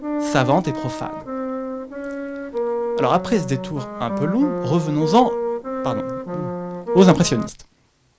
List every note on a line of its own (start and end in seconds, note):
0.00 0.62 D4
0.62 1.24 D#4
1.24 1.87 C4
1.89 2.52 C#4
2.52 3.12 A#3
3.12 3.73 F#3
3.73 4.05 G#3
4.06 4.38 G3
4.39 4.98 F3
4.98 5.61 A#3
5.62 6.25 C4
6.25 6.85 F3
6.85 7.16 A#3
7.17 7.49 G#3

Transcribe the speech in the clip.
savante et profane. Alors après ce détour un peu long, revenons-en aux impressionnistes,